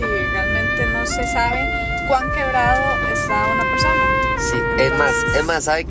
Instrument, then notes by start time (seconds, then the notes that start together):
trumpet
0.00 D5
1.09 F5
2.20 D5
3.28 C5
4.36 A#4